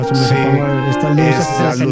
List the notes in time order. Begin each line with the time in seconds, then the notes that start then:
0.00 A#3 C#4 A#4 G5
0.57 C4 D#4 C5 G#5
0.86 D4 F4
1.15 D#4 G4 A#4 G5
1.41 G#4 C5